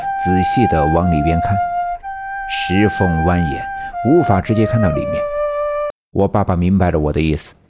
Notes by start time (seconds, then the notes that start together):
0.00 G5
0.99 F5
2.02 G5
3.92 F5
4.45 D#5
4.93 D5